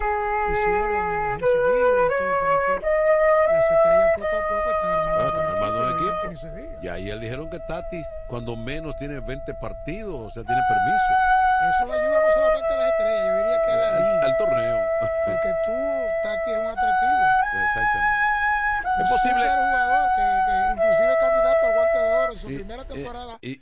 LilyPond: \new Staff \with { instrumentName = "flute" } { \time 4/4 \tempo 4 = 86 gis'2 b'4 cis''4 | dis''4 e''4 dis''2~ | dis''4 e''2.~ | e''2. fis''4~ |
fis''4 dis''4 e''2~ | e''1 | fis''4 gis''2 fis''4~ | fis''4.~ fis''16 e''2~ e''16 | }